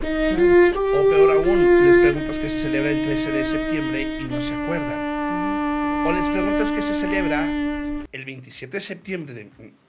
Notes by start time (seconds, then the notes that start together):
0.02 D#4
0.37 F4
0.74 G4
1.43 F4
2.14 D#4
4.30 D4